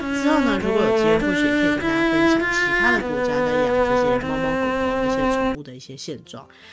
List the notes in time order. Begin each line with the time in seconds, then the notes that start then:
0.00 C#4
0.61 A3
1.20 D4
1.81 E4
2.40 F4
3.01 B3
4.21 C4